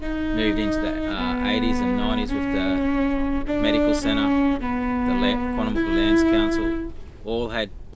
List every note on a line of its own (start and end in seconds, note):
0.00 1.15 D#4
1.17 2.28 B3
2.28 3.44 C#4
3.47 4.02 D4
4.02 4.59 C#4
4.60 5.74 B3
5.74 6.90 E4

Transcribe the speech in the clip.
moved into the uh, 80s and 90s with the medical centre, the La- Lands Council, all had